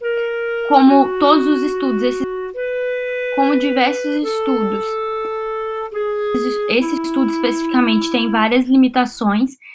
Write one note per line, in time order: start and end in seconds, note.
0.00 0.85 A#4
0.86 2.54 F#4
2.54 4.22 B4
4.22 5.91 A4
5.91 6.76 G#4
6.78 8.47 E4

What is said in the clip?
como todos os estudos, esses, como diversos estudos. Esse estudo especificamente tem várias limitações.